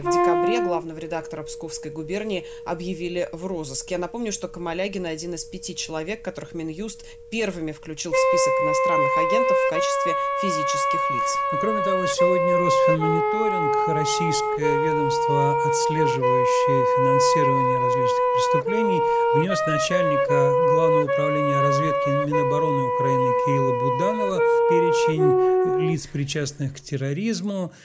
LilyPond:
\new Staff \with { instrumentName = "saxophone" } { \time 4/4 \tempo 4 = 74 f'4 ais'2.~ | ais'1~ | ais'2 c''2 | cis''2. c''4 |
gis'2 ais'2 | b'2. ais'4 | dis''8 cis''8 b'4 cis''4. b'8~ | b'2 ais'4 fis'4 | }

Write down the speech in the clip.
В декабре главного редактора Псковской губернии объявили в розыск. Я напомню, что Камалягин один из пяти человек, которых Минюст первыми включил в список иностранных агентов в качестве физических лиц. Но, кроме того, сегодня Росфинмониторинг, российское ведомство, отслеживающее финансирование различных преступлений, внес начальника Главного управления разведки Минобороны Украины Кирилла Буданова в перечень лиц, причастных к терроризму.